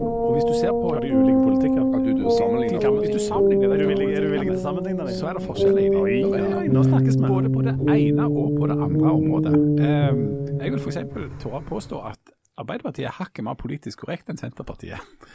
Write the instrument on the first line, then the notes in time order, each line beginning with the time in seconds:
tuba
0.00 A#3
1.09 C4
2.23 A#3
2.77 G#3
3.33 G3
4.42 F#3
5.57 G3
6.66 C3
7.82 D3
8.90 D#3
9.45 D3
10.01 C#3